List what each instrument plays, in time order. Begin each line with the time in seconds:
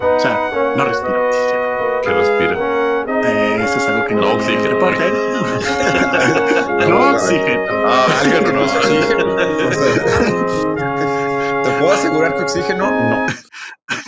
0.00 tuba B3, trombone D#4, horn B4, trumpet F#5
0.51 tuba A#3, trombone C#4, horn C#5
0.77 trombone F#4
1.02 tuba B3, horn B4, trumpet D#5
1.79 tuba A#3
2.04 tuba G#3, trombone G#4, trumpet F5
2.54 tuba A#3, trombone C#4, horn A#4, trumpet F#5
3.03 tuba C4, trombone D#4, horn G#4, trumpet D#5
3.57 trombone C#4, tuba C#4, trumpet F5
4.08 tuba G#3, trombone C4, trumpet D#5
5.63 trombone C#4, tuba C#4, trumpet F5
5.88 tuba C4
6.14 tuba A#3, horn A#4, trumpet F#5
6.65 tuba G#3, horn F4, trumpet F5
7.17 tuba F#3, horn A#4, trumpet D#5
7.68 tuba G#3, trombone C4, horn G#4
8.20 tuba C#4, trombone C#4, trumpet F5
8.45 tuba C4
8.72 tuba A#3, horn A#4
8.98 tuba G#3
9.24 tuba F#3, trumpet D#5
9.45 tuba D#3
9.73 tuba G#3, trombone C4, horn G#4
10.00 tuba F#3, trombone A#3
10.25 tuba F3, trombone C4
10.53 tuba D#3
10.76 tuba C#3, trombone C#4, trumpet F5
12.28 tuba C#4
12.57 trumpet F#5
12.79 tuba C4, trombone D#4, trumpet G#5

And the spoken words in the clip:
O sea, no respira oxígeno. ¿Qué respira? Eh, eso es algo que no, no oxígeno. En el reporte. no, oxígeno. Ah, oxígeno no. Oxígeno. O sea, ¿Te puedo asegurar que oxígeno no?